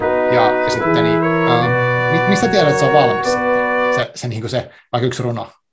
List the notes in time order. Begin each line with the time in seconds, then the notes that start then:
0.00 B3 D#4 F#4 B4
0.79 E3 E4 G#4
1.22 A#4 C#5
1.61 B2 F#4 B4 D5
2.42 F#3 A#4 C#5
3.21 B3 B4 D5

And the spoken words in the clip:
ja, ja sitten, niin, uh, mistä tiedät, että se on valmis sitten, se, se, niin kuin se vaikka yksi runo?